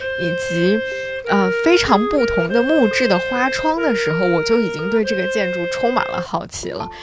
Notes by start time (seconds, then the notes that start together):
0.00 C5
1.24 A#4
1.86 G#4
2.17 A#4
2.49 C5
3.76 A#4
5.02 C5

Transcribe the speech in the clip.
以及，呃，非常不同的木质的花窗的时候，我就已经对这个建筑充满了好奇了。